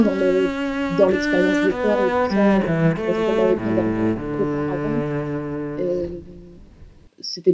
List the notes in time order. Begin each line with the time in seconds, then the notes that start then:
0.00 C#4
1.11 D4
1.70 B3
2.30 G3
2.67 E3
2.96 A3
3.57 A2
4.17 D3